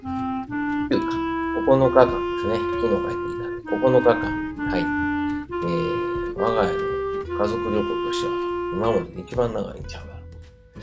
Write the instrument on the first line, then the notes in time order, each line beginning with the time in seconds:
clarinet
0.00 C4
0.47 D4
0.89 E4
1.80 F4
3.63 D#4
4.54 D4
5.49 F4
6.35 G4
7.26 F4